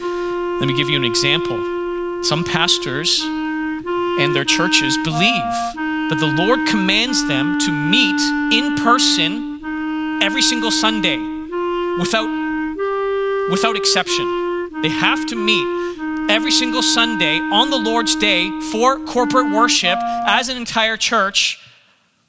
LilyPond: \new Staff \with { instrumentName = "clarinet" } { \time 4/4 \tempo 4 = 94 f'1~ | f'4 dis'4 f'4 dis'4 | ais4 dis'2 d'4~ | d'2. dis'4~ |
dis'2 f'4 dis'4 | g'2 f'4 dis'4 | f'4 dis'2.~ | dis'2 d'4 ais4 | }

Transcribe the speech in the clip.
Let me give you an example. Some pastors and their churches believe that the Lord commands them to meet in person every single Sunday without, without exception. They have to meet every single Sunday on the Lord's day for corporate worship as an entire church